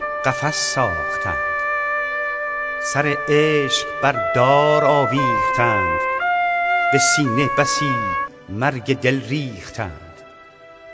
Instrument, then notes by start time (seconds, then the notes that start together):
trumpet
0.00 D5
4.13 E5
5.16 C5
6.19 F5
7.24 C#5